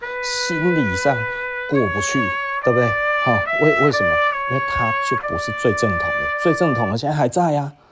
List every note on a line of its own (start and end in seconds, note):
0.01 1.74 B4
1.74 2.61 C#5
2.62 3.46 D5
3.46 3.89 E5
3.92 4.32 D5
4.32 5.19 C#5
5.22 6.96 D5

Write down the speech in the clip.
心理上过不去，对不对哈？为为什么？因为他就不是最正统的，最正统的现在还在呀，